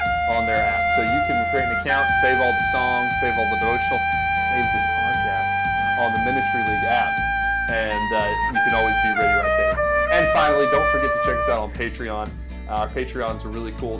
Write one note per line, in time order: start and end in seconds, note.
0.00 1.86 F5
1.87 7.89 G5
7.89 8.51 A#5
8.54 9.15 G5
9.15 9.42 F5
9.42 9.73 D#5
9.76 10.07 D5
10.07 10.36 D#5
10.36 11.59 D5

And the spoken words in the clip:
on their app. So you can create an account, save all the songs, save all the devotionals, save this podcast on the Ministry League app. And uh, you can always be ready right there. And finally, don't forget to check us out on Patreon. Uh, our Patreons are really cool.